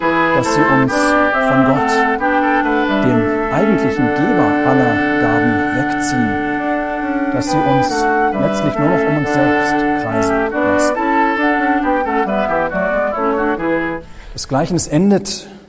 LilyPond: <<
  \new Staff \with { instrumentName = "flute" } { \time 4/4 \tempo 4 = 137 b'4 c''4 d''4 e''4 | fis''4 g''4 fis''8 e''4.~ | e''4 fis''2.~ | fis''1~ |
fis''4 g''4 fis''4 e''4~ | e''4 fis''2 e''4 | d''4 a''4 fis''4 g''8 fis''8 | e''4 d''4 cis''4 b'4 | }
  \new Staff \with { instrumentName = "oboe" } { \time 4/4 gis'4 a'4 g'2 | a'4 g'8 a'8 b'4 a'4~ | a'1~ | a'1~ |
a'4 b'4 fis'4 b'4 | a'2.~ a'8 g'8 | fis'4 a'2 g'8 a'8 | b'8 g'8 fis'4 e'8 fis'8 gis'4 | }
  \new Staff \with { instrumentName = "clarinet" } { \time 4/4 e'2 d'4 c'4~ | c'4 d'2. | cis'4 d'2.~ | d'1~ |
d'1 | cis'4 d'2 cis'4 | d'4 e'4 d'4. cis'8 | b4 a8 b8 cis'8 d'8 e'4 | }
  \new Staff \with { instrumentName = "bassoon" } { \time 4/4 e4 a4 b4 c'4 | a4 b4 a8 g8 a4~ | a4 d2.~ | d2. d'4 |
cis'4 b4 a4 g4 | a4 d2 a4 | b4 cis'4 d'8 cis'8 b8 a8 | g8 e8 fis8 gis8 a4 e4 | }
>>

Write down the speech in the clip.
dass sie uns von Gott dem eigentlichen Geber aller Gaben wegziehen, dass sie uns letztlich nur noch um uns selbst kreisen lassen. Das Gleichnis endet